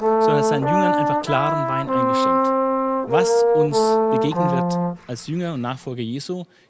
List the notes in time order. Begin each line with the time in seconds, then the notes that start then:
0.00 A3
0.62 D4
1.26 E4
1.86 C4
3.07 A#3
3.69 A3
4.33 F3